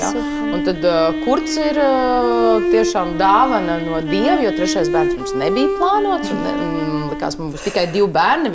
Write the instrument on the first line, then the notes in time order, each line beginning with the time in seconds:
viola
0.00 D4
0.73 D#4
2.21 F4
2.95 D#4
4.06 D4
4.43 D#4
4.79 F4
5.19 G4
5.93 D4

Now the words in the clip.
Ja? Un tad uh, kurts ir uh, tiešām dāvana no dieva, jo trešais bērns mums nebija plānots. Un, un likās, mums būs tikai divi bērni.